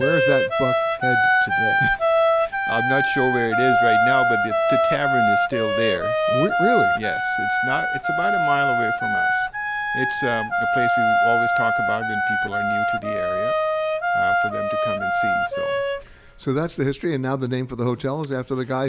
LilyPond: \new Staff \with { instrumentName = "clarinet" } { \time 4/4 \tempo 4 = 120 c''4 e''4 fis''4 g''4 | e''4 g''2 f''4~ | f''4 e''4 f''4 cis''4 | dis''4 f''4 fis''2 |
f''2 fis''4 gis''4~ | gis''4 f''2. | fis''4 f''4 dis''2 | f''4 dis''4 f''4 cis''4 | }